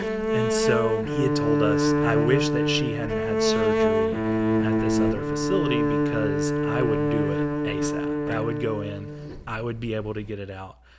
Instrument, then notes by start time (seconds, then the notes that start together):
cello
0.00 A3
1.04 D3
3.09 A3
4.12 A2
5.15 D3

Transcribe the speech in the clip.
And so he had told us, I wish that she hadn't had surgery at this other facility because I would do it ASAP. I would go in, I would be able to get it out,